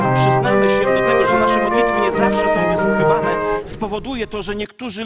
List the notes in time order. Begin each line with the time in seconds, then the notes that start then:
0.00 C3 D#4 G4 C5
0.42 G3 G4 B4 D5
0.82 C4 C5 D#5
1.05 A#3
1.27 A3 F4 F5
1.48 D#5
1.69 A#3 A#4 D5
1.91 G#3
2.13 G3 D#4 D#5
2.21 D5
2.34 G#3 D#5
2.55 F3 G#4
2.77 G3 A#4
2.99 D#3
3.20 G#3 C5
3.41 G#4